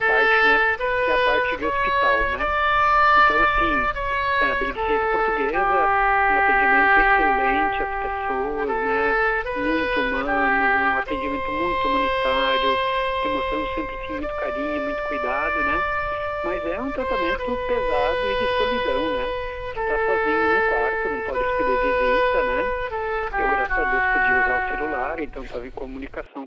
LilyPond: \new Staff \with { instrumentName = "oboe" } { \time 4/4 \tempo 4 = 76 a'4 b'4 cis''4 d''4~ | d''4 cis''4 a'4 g'4~ | g'2. a'4 | b'4 g'4 c''2~ |
c''2 d''2~ | d''4. c''8 b'2~ | b'4 a'2 b'4~ | b'4 a'8 g'8 fis'2 | }